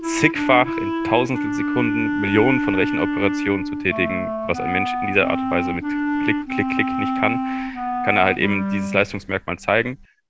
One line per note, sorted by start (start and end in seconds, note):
0.00 0.32 E4
0.34 0.63 D4
0.63 1.28 E4
1.31 3.88 D4
3.88 4.52 A3
4.52 5.16 B3
5.18 5.80 C4
5.80 6.45 D4
6.45 7.72 C4
7.72 8.37 B3
8.37 9.01 G3